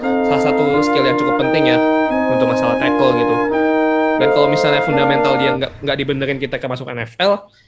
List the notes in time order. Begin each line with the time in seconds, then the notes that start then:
0.00 C4 D#4 A4 F5
0.72 D4 F4 A#4
1.39 D#4 G5
2.09 C4 G#5
2.16 C5
2.80 D4 F4 A#4
3.49 D#4 G5
4.17 A3 C5 F5
4.87 A#3 D4 A#4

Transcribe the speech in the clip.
salah satu skill yang cukup penting ya untuk masalah tackle gitu. Dan kalau misalnya fundamental dia nggak nggak dibenerin kita ke masuk NFL,